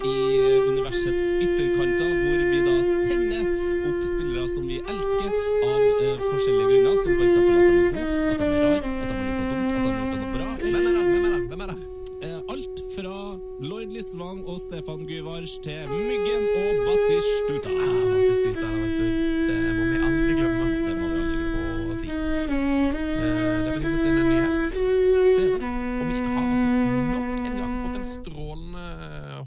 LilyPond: \new Staff \with { instrumentName = "viola" } { \time 4/4 \tempo 4 = 68 g'4 f'2.~ | f'4. g'8 gis'4 g'4 | f'4 dis'8 d'8 c'2 | f'4 fis'2.~ |
fis'2 gis'2 | fis'4 e'2.~ | e'4 dis'8 cis'8 dis'4 e'4 | fis'4 b2. | }